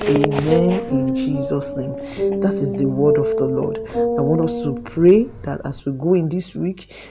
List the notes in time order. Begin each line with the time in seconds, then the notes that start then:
0.00 G#3
0.47 A#3
0.89 C4
1.32 C#4
2.16 G3
3.02 A3
3.93 A#3